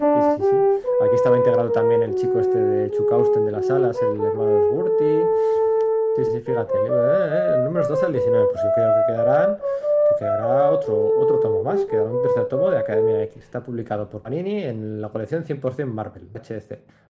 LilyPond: \new Staff \with { instrumentName = "horn" } { \time 4/4 \tempo 4 = 144 d'4 g'4 b'2 | ais'4 fis'2 gis'4~ | gis'8 fis'4 b'8 a'8 gis'4 a'8~ | a'2.~ a'8 ais'8 |
c''8 d''4 dis''4 d''8 c''8 b'8~ | b'8 e''4. d''4 cis''8 d''8~ | d''8 e''8 cis''4 a'2 | g'8 a'8 b'4 cis''4 a'4 | }